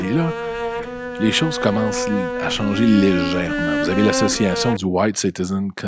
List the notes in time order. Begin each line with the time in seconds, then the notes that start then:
0.00 A#3
0.83 B3
2.58 C#4
3.46 D4
3.88 C4
4.34 A#3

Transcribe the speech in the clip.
Et là, les choses commencent à changer légèrement. Vous avez l'association du White Citizen